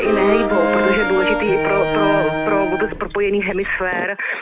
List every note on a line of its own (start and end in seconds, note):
0.00 0.24 C4
0.00 0.97 D#4
0.00 0.51 G4
0.00 0.48 D#5
0.24 0.49 A#3
0.48 0.97 G#3
0.48 0.99 C5
0.48 1.44 F5
0.97 1.45 A#3
0.97 1.47 D4
0.97 2.92 A#4
1.46 2.92 D#3
1.46 2.92 D#4
1.46 2.91 G5